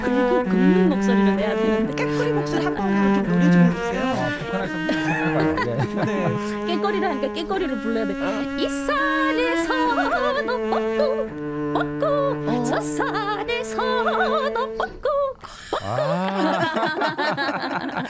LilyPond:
\new Staff \with { instrumentName = "cello" } { \time 4/4 \tempo 4 = 129 b4 fis4 g4 a4 | d2 g4 f4 | ais8 c'8 d'8 ais8 dis'4 dis4 | gis1~ |
gis16 cis'2. dis'8.~ | dis'16 e'8 dis'8 cis'8 b8 a4.~ a16~ | a16 d2.~ d8.~ | d4 a2. | }